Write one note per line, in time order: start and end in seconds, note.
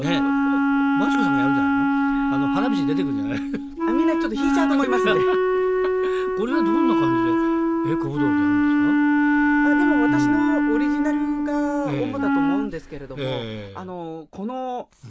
0.00 3.72 C#4
3.76 4.31 E4
4.31 4.83 C#4
4.83 6.48 F#4
6.48 8.12 E4
8.12 12.11 D4
12.13 12.68 C#4